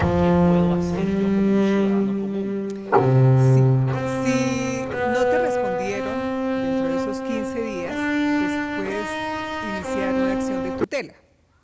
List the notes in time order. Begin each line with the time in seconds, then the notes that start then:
0.00 F3
0.96 G3
2.96 C3
3.93 C4
4.92 B3
5.90 C4
7.87 D4
8.88 D#4
9.83 C4